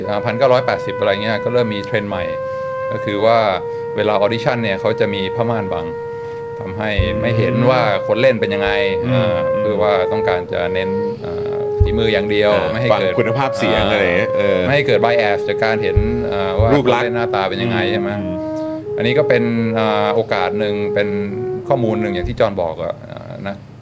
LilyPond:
\new Staff \with { instrumentName = "horn" } { \time 4/4 \tempo 4 = 86 b'2. c''4~ | c''4 ais'2.~ | ais'2 c''2 | ais'4 c''4 a'4 ais'4 |
gis'2 cis''2 | c''4 gis'2. | fis'4 f'4 dis'4 gis'4 | ais'4 gis'4. fis'8 f'4 | }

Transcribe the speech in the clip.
พันเก้าร้อยแปดสิบอะไรเงี้ยก็เริ่มมีเทรนด์ใหม่ก็คือว่าเวลาออดิชั่นเนี่ยเขาจะมีผ้าม่านบังทำให้ไม่เห็นว่าคนเล่นเป็นยังไงอ่าเพื่อว่าต้องการจะเน้น อ่าฝีมืออย่างเดียวอ่าไม่ให้ฟังเกิดคุณภาพเสียงอะไรอย่างเงี้ยเออไม่ให้เกิด bias จากการเห็น อ่าว่ารูปลักษณ์คนเล่นหน้าตาเป็นยังไงใช่ไหมอืมอันนี้ก็เป็นอ่าโอกาสหนึ่งเป็นข้อมูลหนึ่งอย่างที่จอห์นบอกอะอ่านัก